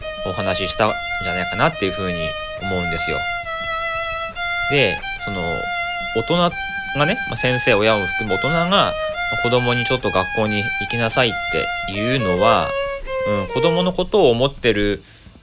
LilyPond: \new Staff \with { instrumentName = "violin" } { \time 4/4 \tempo 4 = 138 dis''2 f''2 | dis''2 f''2 | e''2 f''4 gis''8 g''8 | f''2. g''4~ |
g''4 gis''4 g''4 f''4 | dis''4 f''4 g''4 gis''4 | g''4 gis''8 g''8 f''4. dis''8 | cis''8 c''8 cis''4 c''4 ais'4 | }